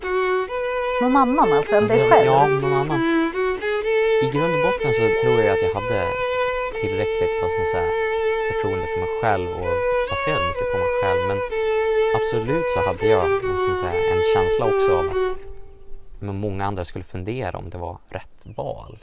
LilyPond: \new Staff \with { instrumentName = "violin" } { \time 4/4 \tempo 4 = 125 fis'4 b'2 a'8 gis'8 | a'4 g'8 fis'8 e'4 fis'8 gis'8 | a'4 b'4 a'2 | b'2 a'2~ |
a'1 | b'4 cis''4 b'2 | a'2 b'4 a'8 g'8 | fis'4 a'4. g'4 fis'8 | }